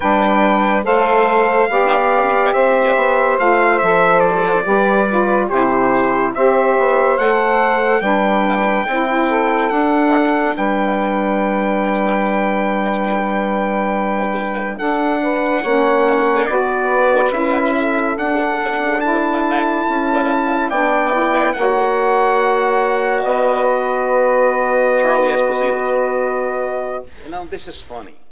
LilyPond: <<
  \new Staff \with { instrumentName = "trumpet" } { \time 4/4 \tempo 4 = 71 g''4 f''2 e''4 | f''8 e''8 d''4. c''4 e''8~ | e''8 fis''4 g''2 fis''8~ | fis''8 g''2.~ g''8~ |
g''4. fis''2 d''8~ | d''8 e''4 fis''4 a''4.~ | a''8 g''4 fis''2 dis''8~ | dis''1 | }
  \new Staff \with { instrumentName = "saxophone" } { \time 4/4 b'4 c''4 d''4 c''4~ | c''4. b'4 g'4 c''8~ | c''4. b'4 e'8 a'4~ | a'8 b'2.~ b'8~ |
b'4. a'8 b'8 cis''4 b'8~ | b'4 a'2.~ | a'8 d''4 cis''2 b'8~ | b'1 | }
  \new Staff \with { instrumentName = "saxophone" } { \time 4/4 d'4 a'4 g'2 | f'8 a'4 g'8 f'8 e'4 g'8~ | g'8 a'4 d'4 e'4 d'8~ | d'1~ |
d'2~ d'8 cis'4 fis'8~ | fis'8 e'4 d'4 e'4.~ | e'8 d'8 e'8 fis'2~ fis'8~ | fis'1 | }
  \new Staff \with { instrumentName = "bassoon" } { \time 4/4 g4 a4 b4 c'8 b8 | a8 f4 g4 c4 c'8 | b8 a4 g4 c'4 d'8~ | d'8 g2.~ g8~ |
g4. d'4 ais4 b8~ | b8 cis'4 d'2 cis'8~ | cis'8 b4 ais2 b8~ | b1 | }
>>